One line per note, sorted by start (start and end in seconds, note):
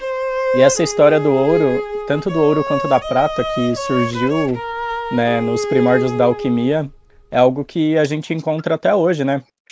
0.00 0.75 C5
0.75 2.25 G#4
2.28 3.01 C#5
3.01 3.75 D#5
3.75 4.12 C#5
4.13 4.29 B4
4.29 4.48 C#5
4.54 5.25 A#4
5.25 6.75 G#4